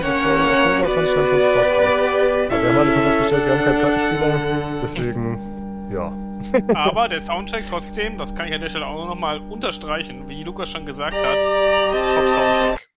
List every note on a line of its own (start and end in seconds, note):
0.00 0.83 A#3
0.00 0.83 C#4
0.00 0.82 C#5
0.00 0.82 F#5
0.82 2.50 B3
0.82 1.66 F#4
0.82 2.46 B4
0.82 2.49 D5
1.68 2.50 G4
2.49 3.31 C#4
2.49 3.30 E4
2.49 4.93 A4
2.49 3.31 E5
3.30 11.11 D4
3.30 4.13 D4
3.30 4.95 F#5
4.13 4.94 D3
4.93 11.92 G3
4.93 11.09 A#4
4.93 11.11 G5
11.11 12.75 G4
11.11 11.90 D5
11.11 11.93 A#5
11.90 12.75 C4
11.90 12.73 D#5
11.90 12.76 A5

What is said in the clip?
Das soll Oktober 2023 rauskommen. Aber wir haben alle schon festgestellt, wir haben keinen Plattenspieler. Deswegen, ja. Aber der Soundtrack trotzdem, das kann ich an der Stelle auch nochmal unterstreichen, wie Lukas schon gesagt hat, Top-Soundtrack.